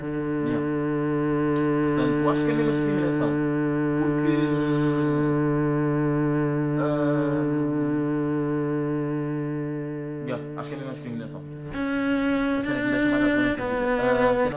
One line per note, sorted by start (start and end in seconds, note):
0.00 11.72 D3
11.73 12.64 C#4
12.64 13.58 D4
13.58 14.51 B3